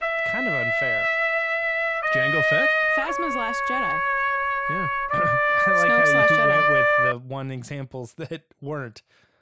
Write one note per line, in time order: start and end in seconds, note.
0.01 2.02 E5
2.02 3.03 D#5
3.07 5.09 C#5
5.09 7.12 D5